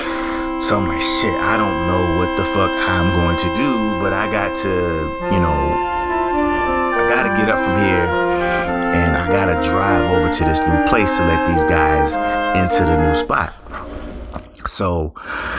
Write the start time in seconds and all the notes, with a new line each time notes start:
0.00 C4 E4 C5 G5
5.19 F3 F4 A5
5.77 F4
6.07 E4
6.31 D4 D5
6.65 C4
6.91 A#3 G5
7.20 G3
7.49 C4 E4 C5
7.80 A#4
8.06 F3 F4 F5
8.38 G4
8.64 C4 A4
9.22 A#3 D4 A#4
9.52 C4 D#4
9.83 D4 F4
10.09 A#3 D4
10.36 D#4 G5
10.68 D4
10.95 C4 C5 G#5
11.52 A#3 G4 G5
12.09 G#3 C5 F5
12.68 A#3 D4 A#4
12.97 G#4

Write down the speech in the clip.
So I'm like, shit, I don't know what the fuck I'm going to do, but I got to, you know, I got to get up from here and I got to drive over to this new place to let these guys into the new spot. So